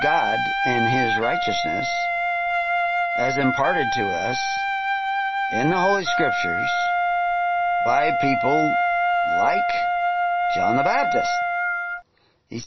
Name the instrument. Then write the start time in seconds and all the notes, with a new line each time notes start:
trumpet
0.00 G5
1.22 F5
3.62 G5
6.04 F5